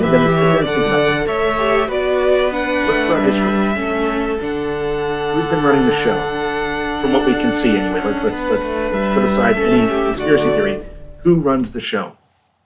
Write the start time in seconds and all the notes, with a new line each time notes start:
0.00 E3 G4 B4 E5
0.35 C#5
0.60 D3 A4 D5 F#5
1.27 A3 C#5 E5
1.57 G4
1.88 B3 F#4 B4 D5
2.51 D4 F#5
2.85 A3
3.15 G3 E5
3.75 A3 C#4 A4
4.40 D3 D4 F#5
7.06 D4
7.95 C#4
8.30 B3 B4
8.62 A3
8.91 G3 E5
9.51 A3 C#4 A4
9.88 G4
10.16 D3 A3 F#4 D5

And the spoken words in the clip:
want them to sit there and think about this look throughout history. Who's been running the show? From what we can see, anyway. Let, let's let's let's put aside any conspiracy theory. Who runs the show?